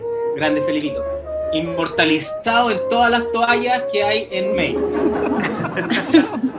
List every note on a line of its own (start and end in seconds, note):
0.00 0.40 A#4
0.40 0.81 C5
0.83 1.24 C#5
1.24 1.65 D#5
1.65 1.74 C#5
1.74 1.84 C5
1.89 2.22 A#4
2.22 2.42 D#5
2.45 2.65 C#5
2.66 3.06 C5
3.08 3.47 A#4
3.47 3.65 G#4
3.65 4.27 C#5
4.30 4.69 C5
4.69 5.50 G#4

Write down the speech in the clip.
Grande Felipito. Inmortalizado en todas las toallas que hay en Maze.